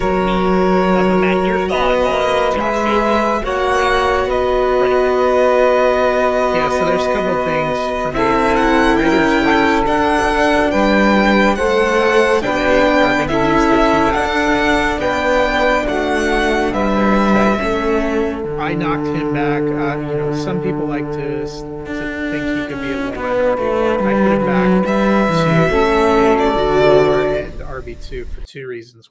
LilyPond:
<<
  \new Staff \with { instrumentName = "violin" } { \time 4/4 \tempo 4 = 70 cis''2 dis''4 e''4 | fis''4 dis''2.~ | dis''4. e''8 fis''8 g''4 fis''8~ | fis''8 g''4 fis''4 g''4 e''8~ |
e''8 fis''4 g''4 fis''4 e''8~ | e''4. fis''2~ fis''8~ | fis''1~ | fis''4 e''4.~ e''16 d''4~ d''16 | }
  \new Staff \with { instrumentName = "saxophone" } { \time 4/4 ais'2 b'2 | cis''4 b'2.~ | b'4. a'4 ais'8 a'4~ | a'8 b'4 c''4 b'4 a'8~ |
a'4. b'4 fis'4 b'8~ | b'8 a'2.~ a'8~ | a'2. b'4~ | b'2 a'2 | }
  \new Staff \with { instrumentName = "viola" } { \time 4/4 fis'2. gis'4 | fis'1~ | fis'4. e'2 d'8~ | d'4. a'4 d'4 e'8~ |
e'8 d'2.~ d'8~ | d'8 cis'4 d'2~ d'8~ | d'1~ | d'2 cis'4 fis'4 | }
  \new Staff \with { instrumentName = "cello" } { \time 4/4 fis2 b8 ais8 gis4 | ais4 b2.~ | b4. c'4 cis'4 d'8~ | d'8 g4 a4 b4 cis'8~ |
cis'8 d'4 b4 a4 g8~ | g8 a4 d2~ d8~ | d4. d'4 cis'8 b8 a8 | g8 fis8 g8 e8 a4 d4 | }
>>